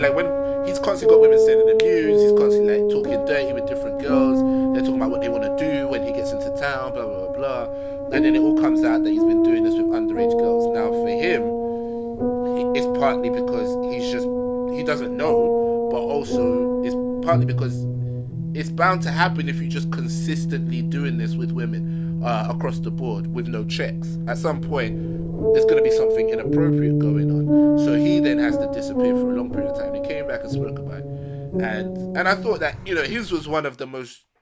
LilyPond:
\new Staff \with { instrumentName = "tuba" } { \time 4/4 \tempo 4 = 59 cis'4 a4 gis4 cis'4 | c'4 cis'2. | dis'4 e'4 ais2 | b2. ais4 |
b4 b,4 e2~ | e1~ | e4 a4 d4 d'4 | cis'8 b8 cis'4 cis4 fis4 | }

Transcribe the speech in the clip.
Like when he's constantly got women sending him news, he's constantly like talking dirty with different girls. They're talking about what they want to do when he gets into town, blah, blah, blah, blah. And then it all comes out that he's been doing this with underage girls. Now, for him, it's partly because he's just, he doesn't know, but also it's partly because it's bound to happen if you're just consistently doing this with women uh, across the board with no checks. At some point, there's going to be something inappropriate going on. So he then has to disappear for a long period of time. He came back and spoke about it. And and I thought that, you know, his was one of the most